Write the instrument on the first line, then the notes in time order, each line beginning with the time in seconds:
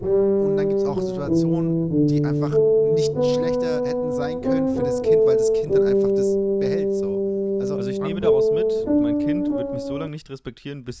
tuba
0.01 G3
0.94 F#3
1.27 E3
1.90 D3
2.51 A3
3.16 B3
4.44 C4
4.76 B3
5.03 A3
5.68 G3
8.22 A3
8.86 D4
9.49 C#4